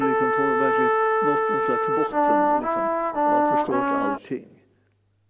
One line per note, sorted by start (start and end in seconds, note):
0.00 2.11 A4
2.11 2.62 D4
2.62 3.14 E4
3.14 3.67 D4
3.70 4.18 C#4